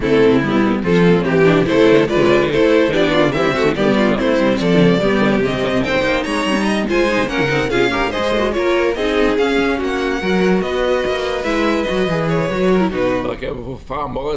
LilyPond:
<<
  \new Staff \with { instrumentName = "violin" } { \time 4/4 \tempo 4 = 144 a'4 e'4 a'4 g'4 | c''4 d''4 c''4 d''4 | e''4 d''4 c''4 d''4~ | d''4 dis''4 g''4 ais''4~ |
ais''8 gis''4 fis''4 f''4 dis''8~ | dis''8 cis''4 dis''4 f''4 fis''8~ | fis''4. dis''2 e''8~ | e''8 dis''4 cis''4. b'4 | }
  \new Staff \with { instrumentName = "violin" } { \time 4/4 e'2 f'4 g'4 | a'4 b'4 a'4 g'8 f'8 | e'8 fis'8 g'8 f'8 e'4 a'4 | g'2 c''4 cis''4 |
dis''8 c''4 ais'4 gis'8 ais'8 c''8~ | c''8 ais'4 gis'2 fis'8~ | fis'8 ais'4 b'2~ b'8~ | b'2~ b'8 ais'8 fis'4 | }
  \new Staff \with { instrumentName = "viola" } { \time 4/4 c'4 b4 c'4. d'8 | e'4 f'4 e'4 d'4 | g8 a8 b4 c'2 | b4 c'4 dis'2~ |
dis'8 f'8 dis'8 cis'8 dis'8 f'8 g'8 gis'8 | fis'8 f'4 dis'4 cis'4.~ | cis'8 fis'2. e'8~ | e'8 fis'8 gis'4 fis'8. e'16 dis'4 | }
  \new Staff \with { instrumentName = "cello" } { \time 4/4 a4 g4 f4 e4 | a4 gis4 a4 b4 | c'4 g4 a8 g8 f4 | g4 c4 c'8 ais8 gis8 g8~ |
g8 gis4 ais8 c'8 cis'4 gis8~ | gis8 ais4 c'4 cis'4 ais8~ | ais8 fis4 b4 ais4 gis8~ | gis8 fis8 e4 fis4 b,4 | }
>>